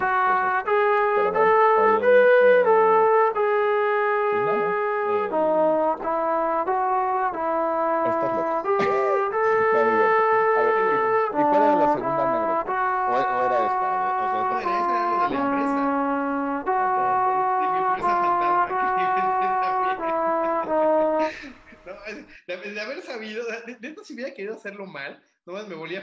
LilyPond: \new Staff \with { instrumentName = "trombone" } { \time 4/4 \tempo 4 = 90 fis'4 gis'4 a'4 b'4 | a'4 gis'2. | dis'4 e'4 fis'4 e'4~ | e'4 g'4 a'2~ |
a'4 d'4 e'4 fis'4~ | fis'2 f'4 cis'4~ | cis'4 fis'2 f'4 | fis'2 e'4 dis'4 | }